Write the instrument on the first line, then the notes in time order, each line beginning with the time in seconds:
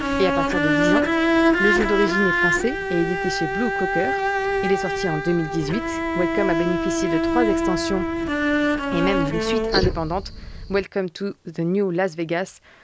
cello
0.00 C#4
0.52 D4
1.05 E4
1.54 F4
1.83 E4
2.10 F4
2.59 G4
5.71 E4
8.27 D4
8.78 C#4
9.30 A3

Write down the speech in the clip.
et à partir de 10 ans. Le jeu d'origine est français et édité chez Blue Cocker. Il est sorti en 2018. Welcome a bénéficié de trois extensions et même d'une suite indépendante, Welcome to the New Las Vegas,